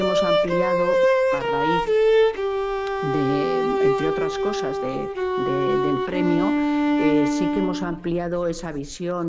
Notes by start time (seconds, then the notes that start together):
0.00 D5
0.48 C5
1.40 A#4
1.87 A4
2.36 G4
5.15 F#4
6.11 D4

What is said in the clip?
hemos ampliado a raíz de, entre otras cosas, de- de- del premio, eh, sí que hemos ampliado esa visión